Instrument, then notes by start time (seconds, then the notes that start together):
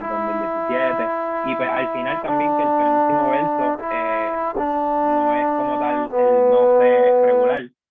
trombone
0.00 E4
2.26 D4
3.79 E4
4.57 D4
6.09 B3